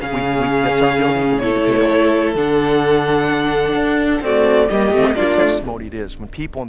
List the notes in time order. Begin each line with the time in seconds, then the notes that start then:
0.00 C#3 C#4 G#4 F5
1.38 A3 E4 A4 C#5
2.34 D3 D4 F#5
3.73 D4
4.21 A3 C4 F#4 D5
4.69 G3 A#3 G4 D#5
4.91 A3 C4
5.15 A#3 D4 F4 D5
5.37 A3